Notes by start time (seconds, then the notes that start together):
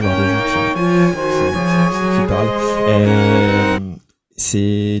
0.00 A#3 C#4 C#5 G5
0.38 D#4
0.75 F3 F4 G#5
1.13 D#3 F#4 C5
1.51 F3 G#4 C#5
1.91 F#3
2.28 G#3 C5 D#5
3.03 A#3 C#4 A#4 F#5
3.41 C4 D#4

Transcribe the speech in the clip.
voir des gens qui, qui, qui, parlent. C'est